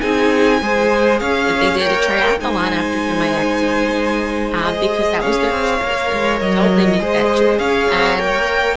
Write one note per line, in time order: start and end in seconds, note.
0.00 0.61 C4
0.00 0.60 D#4
0.00 0.61 G#4
0.00 1.19 G#5
0.61 1.20 G#3
0.61 1.80 G#4
0.61 1.20 C5
1.19 1.79 C#4
1.19 2.39 C#5
1.19 1.78 F5
1.79 2.39 A#3
1.79 2.39 A#4
1.79 2.39 G5
2.39 5.22 G#3
2.39 4.62 D#4
2.39 5.20 C5
2.39 4.62 G#5
4.62 5.81 G#4
4.62 5.20 D#5
5.20 5.50 C#4
5.20 6.99 C#5
5.20 6.39 F5
5.50 5.80 C4
5.82 6.11 A#3
5.82 7.00 A#4
6.12 6.40 G#3
6.40 6.99 F#3
6.40 7.58 D#5
6.99 7.58 G#3
6.99 8.18 G#4
6.99 7.59 C5
7.58 7.88 C#4
7.58 8.76 C#5
7.58 8.17 F5
7.89 8.19 C4
8.18 8.76 A#3
8.18 8.76 A#4
8.18 8.76 G5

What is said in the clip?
on that Facebook group that they did a triathlon after their myectomy um, because that was their choice. They're an adult, they made that choice, and